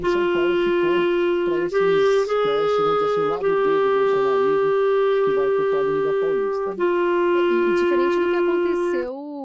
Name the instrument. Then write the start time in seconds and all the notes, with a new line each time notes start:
clarinet
0.02 F4
1.71 G4
2.26 G#4
3.40 G4
6.77 F4